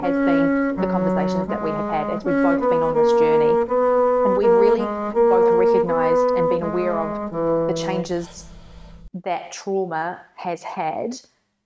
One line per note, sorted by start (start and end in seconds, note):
0.00 0.73 C#4
0.76 1.47 F#3
1.47 2.20 G#3
2.24 2.59 C#4
2.59 2.93 B3
2.93 3.66 A#3
3.67 4.40 B3
4.41 4.77 A#3
4.77 5.13 G#3
5.13 5.85 A#3
5.85 6.59 B3
6.60 7.30 G#3
7.30 8.03 E3